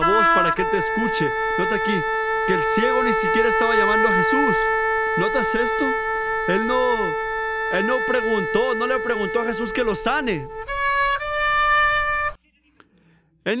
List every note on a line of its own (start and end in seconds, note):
0.00 0.56 E4
0.56 10.66 A4
10.67 11.19 C#5
11.19 12.31 D5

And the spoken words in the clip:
voz para que Él te escuche. Nota aquí que el ciego ni siquiera estaba llamando a Jesús. ¿Notas esto? Él no, él no preguntó, no le preguntó a Jesús que lo sane. Él